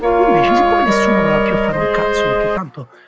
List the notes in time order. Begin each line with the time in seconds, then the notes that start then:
0.00 A#3 F4 C#5 F5
0.43 G#3
0.85 G3 A#4 D#5
1.71 G#3 G#4 C5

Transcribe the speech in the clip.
Invece, siccome nessuno prova più a fare un cazzo perché tanto